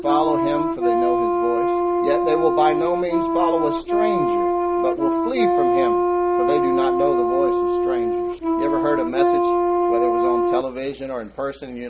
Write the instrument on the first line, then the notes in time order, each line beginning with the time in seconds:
saxophone
0.00 E4
0.76 F4
3.04 E4
3.83 F4
4.95 E4
5.31 F4
8.37 E4
9.10 F4